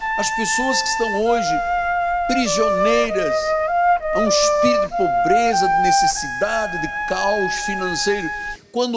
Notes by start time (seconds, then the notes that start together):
0.00 A5
1.24 F5
2.45 D5
3.07 D#5
3.67 F5
4.00 D#5
4.25 D5
4.91 F5
5.51 G5
6.14 G#5